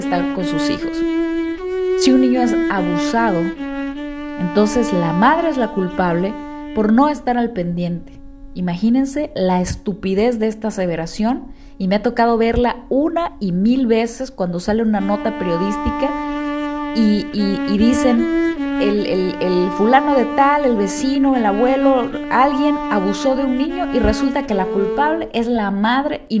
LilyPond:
\new Staff \with { instrumentName = "viola" } { \time 4/4 \tempo 4 = 76 cis'8 d'8 e'4 fis'4 e'8 d'8 | e'8 cis'8 d'2.~ | d'4 cis'2.~ | cis'1~ |
cis'2. d'4~ | d'2 cis'8 d'8 e'8 cis'8 | d'2. cis'4 | d'2 cis'4 a4 | }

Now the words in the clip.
estar con sus hijos. Si un niño es abusado, entonces la madre es la culpable por no estar al pendiente. Imagínense la estupidez de esta aseveración y me ha tocado verla una y mil veces cuando sale una nota periodística y, dicen el, fulano de tal, el vecino, el abuelo, alguien abusó de un niño y resulta que la culpable es la madre y